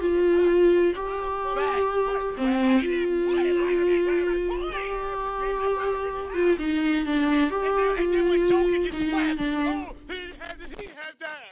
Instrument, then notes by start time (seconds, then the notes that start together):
viola
0.00 F4
0.95 G4
2.37 C4
2.82 F4
4.72 G4
6.34 F4
6.58 D#4
7.05 D4
7.50 G4
7.96 F4
8.92 D#4
9.37 D4